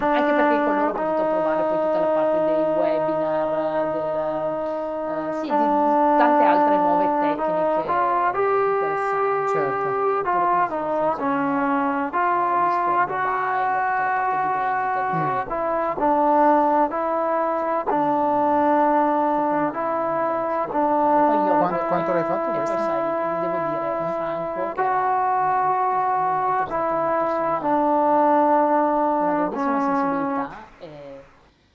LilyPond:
\new Staff \with { instrumentName = "trombone" } { \time 4/4 \tempo 4 = 63 d'4 dis'2.~ | dis'4.~ dis'16 d'2 dis'16~ | dis'16 f'8 g'2 f'8 dis'8 cis'16~ | cis'8. f'4 fis'2~ fis'16~ |
fis'16 e'8 d'4 e'4 d'4~ d'16~ | d'8. e'4 d'4 e'4~ e'16~ | e'2 fis'2 | e'4 d'2 cis'4 | }